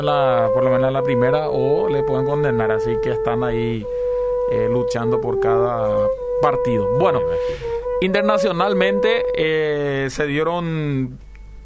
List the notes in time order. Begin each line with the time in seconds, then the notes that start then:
0.00 C5
0.95 B4
1.41 A4
3.81 B4
5.00 A4
5.23 G4
5.70 C5
6.16 B4
7.60 A#4
7.81 B4
8.06 C#5
8.56 B4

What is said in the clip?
en la por lo menos en la primera o le pueden condenar. Así que están ahí eh, luchando por cada partido. Bueno internacionalmente se dieron